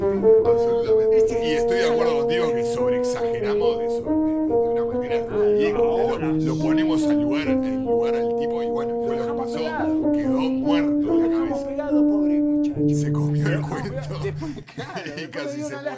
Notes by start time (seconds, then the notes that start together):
0.00 G3
0.22 A3
0.44 A#3
0.86 A3
1.29 A#3
2.78 B3
3.18 A#3
3.39 G#3
3.60 A#3
4.06 D#4
4.49 A#3
4.91 B3
5.09 A#3
5.31 G#3
5.75 A#3
6.17 D#3
6.59 D#4
7.01 D4
7.45 C4
7.85 A#3
9.78 D#4
10.02 D4
10.23 C4
10.63 D4
11.08 E4
11.46 C#4
11.88 D4
12.76 D3